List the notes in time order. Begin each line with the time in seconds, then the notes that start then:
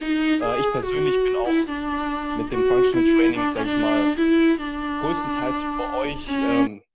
0.01 D#4
0.41 G#4
0.82 F#4
1.46 E4
1.66 D4
2.52 F#4
2.92 E4
3.34 D4
3.56 C#4
3.64 D4
4.17 E4
4.58 D4
6.27 C#4